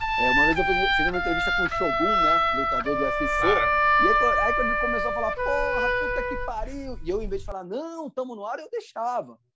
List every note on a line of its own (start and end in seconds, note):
0.00 0.55 A5
0.55 1.12 G5
1.12 1.69 F5
1.70 2.83 E5
2.84 5.36 D5
5.36 6.50 B4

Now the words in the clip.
É, uma vez eu fiz, fiz, uma entrevista com o Shogun, né, lutador do UFC, claro. e aí, aí, quando ele começou a falar, porra, puta que pariu, e eu, em vez de falar, não, tamo no ar, eu deixava.